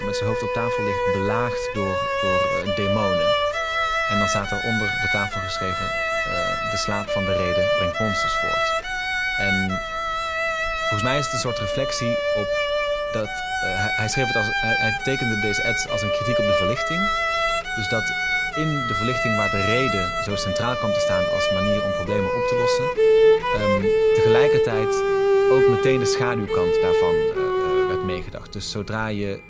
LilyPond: \new Staff \with { instrumentName = "violin" } { \time 4/4 \tempo 4 = 68 b'2 cis''4 d''4 | e''4 fis''4 e''2 | d''4 e''4 fis''4 e''4~ | e''4 d''2 fis''4 |
g''4 fis''4 d''4 e''4 | fis''4 e''2 d''4~ | d''4 b'4 a'8 b'16 c''16 a'4 | g'2 a'4 fis'4 | }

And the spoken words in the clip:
met zijn hoofd op tafel ligt belaagd door, door demonen. En dan staat er onder de tafel geschreven: De slaap van de reden brengt monsters voort. En volgens mij is het een soort reflectie op dat hij, hij, schreef het als hij, tekende deze ads als een kritiek op de verlichting. Dus dat in de verlichting waar de reden zo centraal kwam te staan als manier om problemen op te lossen, um, tegelijkertijd ook meteen de schaduwkant daarvan uh, uh, werd meegedacht. Dus zodra je